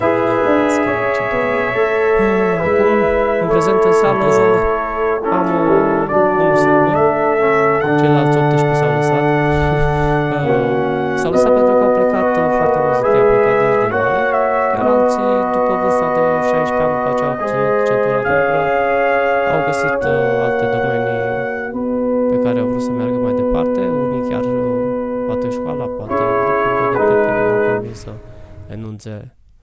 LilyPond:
<<
  \new Staff \with { instrumentName = "trumpet" } { \time 4/4 \tempo 4 = 69 e''1 | cis''2 a'4 d''4 | e''4 fis''2.~ | fis''4 dis''2 e''4 |
fis''8 e''8 dis''2.~ | dis''4 f''2 fis''4~ | fis''4 dis''2.~ | dis''2 cis''4 b'4 | }
  \new Staff \with { instrumentName = "horn" } { \time 4/4 b'4 cis''2 b'4 | a'2 e'4 fis'4 | a'1 | fis'2 b'2 |
cis''4 b'2. | c''4 cis''2.~ | cis''4 b'2.~ | b'2 gis'2 | }
  \new Staff \with { instrumentName = "trombone" } { \time 4/4 gis'2 a'4 e'4~ | e'2 cis'4 d'4~ | d'8 cis'8 d'2. | cis'4 b4 fis'4 gis'4 |
fis'1 | gis'2. fis'4~ | fis'1~ | fis'2 e'4 dis'4 | }
  \new Staff \with { instrumentName = "tuba" } { \time 4/4 e'8 d'8 cis'8 b8 a4 gis4 | a2~ a8 g8 fis8 d8 | a4 d2. | ais4 b4. ais8 gis4 |
ais4 b2. | gis4 cis'2 ais4~ | ais4 b2.~ | b2 cis'4 gis4 | }
>>